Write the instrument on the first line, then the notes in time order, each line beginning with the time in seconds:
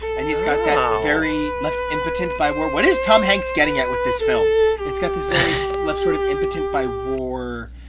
violin
0.01 A4
1.21 B4
2.40 C5
3.62 B4
4.19 A4
4.78 G4